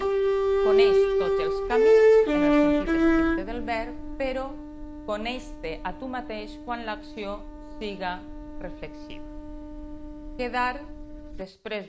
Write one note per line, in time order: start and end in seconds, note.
0.00 1.69 G4
1.70 2.26 A4
2.26 2.84 D4
2.86 3.41 E4
3.41 11.41 D4